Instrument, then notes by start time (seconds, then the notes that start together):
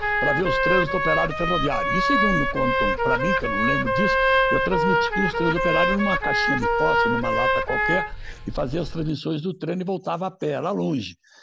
oboe
0.00 G#4
0.44 C5
0.86 C#5
1.29 D#5
1.70 C#5
2.54 C5
2.97 A#4
3.18 C5
3.43 C#5
3.85 C5
4.70 A#4
5.10 G#4
5.33 A#4
5.55 C5
5.98 C#5
6.21 G#4
6.61 A#4
7.22 C5
7.67 G#4